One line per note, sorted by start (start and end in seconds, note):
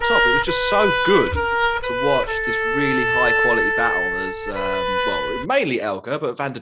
0.00 0.45 A#4
0.46 1.35 B4
1.35 1.80 A#4
1.82 2.26 B4
2.26 4.54 A4
4.54 5.45 B4